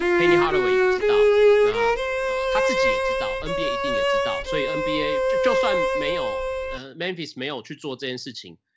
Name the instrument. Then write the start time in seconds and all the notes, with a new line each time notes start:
violin
0.00 F4
0.50 F#4
1.00 G#4
1.73 A#4
1.96 C5
3.46 C#5
4.45 C5